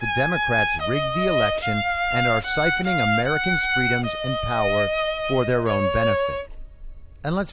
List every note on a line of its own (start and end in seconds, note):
0.00 0.79 G#5
0.79 1.60 D#5
1.61 2.42 F5
2.43 2.84 F#5
2.84 3.24 F5
3.24 4.03 F#5
4.03 5.65 D#5
5.66 6.47 C#5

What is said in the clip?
the Democrats rigged the election and are siphoning Americans' freedoms and power for their own benefit. And let's